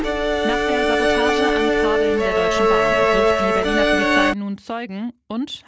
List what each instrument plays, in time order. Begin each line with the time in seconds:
0.00 cello D4, viola A4, violin D5 F#5
2.17 cello A3, violin C#5 E5
3.63 cello D4, violin D5 F#5
3.98 violin C#5